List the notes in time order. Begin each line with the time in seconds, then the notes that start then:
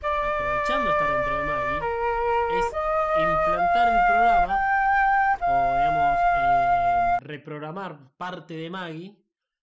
0.02 D5
1.80 A#4
2.72 D#5
3.56 F5
4.47 G5
5.40 F5